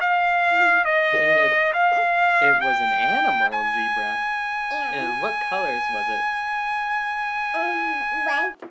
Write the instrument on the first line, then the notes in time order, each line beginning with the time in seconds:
trumpet
0.00 F5
0.84 D#5
1.73 F5
2.61 G5
3.51 G#5